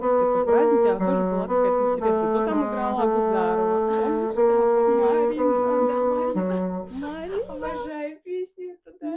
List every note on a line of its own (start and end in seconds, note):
0.00 0.45 B3
0.45 0.95 A#3
0.99 1.47 F#3
1.47 1.97 B3
2.00 2.49 A3
2.49 2.96 G#3
2.96 4.33 A3
4.35 5.35 A#3
5.36 6.34 B3
6.34 6.84 F#3